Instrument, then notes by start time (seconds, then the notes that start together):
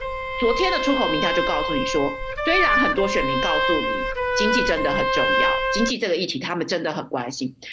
oboe
0.00 C5
2.36 D5
2.96 C5
4.15 B4
4.75 C5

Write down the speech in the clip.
昨天的出口民调就告诉你说。虽然很多选民告诉你，经济真的很重要，经济这个议题他们真的很关心。